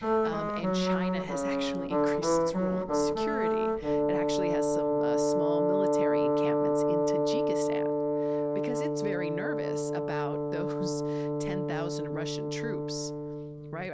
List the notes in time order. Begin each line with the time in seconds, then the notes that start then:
0.01 A3
0.30 G#3
0.61 F#3
1.27 C#3
1.89 D3
2.20 E3
2.53 F#3
2.87 D3
3.14 A3
3.82 D3